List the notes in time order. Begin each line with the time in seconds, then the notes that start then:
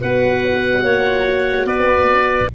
0.00 B3 F#4 B4 F#5
0.82 A#3 C#5
1.64 B3 B4 D5